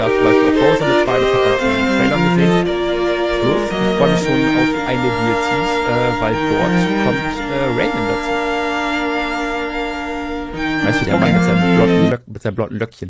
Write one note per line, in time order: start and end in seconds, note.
0.00 0.81 D#4
0.00 0.80 D#4
0.00 0.54 G4
0.00 0.53 A#4
0.53 0.79 A4
0.53 0.79 C5
0.79 1.07 D4
0.79 1.07 F4
0.79 1.05 A#4
0.79 1.06 D5
1.05 1.33 C4
1.05 1.58 G4
1.05 2.10 C5
1.05 1.58 D#5
1.33 1.59 A#3
1.58 1.86 A3
1.58 2.11 C4
1.58 2.37 F5
1.86 2.12 G3
2.11 2.65 F3
2.11 3.70 F4
2.11 2.38 A#4
2.38 2.66 A4
2.38 2.64 D#5
2.65 3.40 A#3
2.65 11.59 A#4
2.65 3.69 D5
3.40 3.67 G#3
3.69 3.97 F#3
3.69 4.21 A#3
3.69 4.22 D#5
3.99 4.22 F3
4.21 4.75 D#3
4.21 4.74 D#4
4.21 4.73 G5
4.73 6.33 A#3
4.73 6.34 D4
4.73 6.31 F5
6.32 6.60 D#3
6.32 7.38 D#4
6.32 7.35 G5
6.60 6.86 F3
6.86 7.12 G3
7.12 7.36 D#3
7.35 10.52 A#3
7.35 10.53 D4
7.35 10.51 F5
10.53 11.06 D#3
10.53 10.79 D#4
10.53 11.08 G5
10.79 11.05 D4
11.07 12.12 F3
11.07 11.34 C4
11.07 11.87 F5
11.34 11.59 A#3
11.59 12.12 C4
11.59 12.12 A4
11.87 12.12 D#5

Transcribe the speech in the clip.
Da ist zum Beispiel auch Bowser mit bei, das hat man schon in den Trailern gesehen. Plus, ich freue mich schon auf eine DLCs, äh, weil dort kommt äh, Rayman dazu. Weißt du, der okay. Mann mit seinem blonden Löck, mit seinem blonden Löckchen.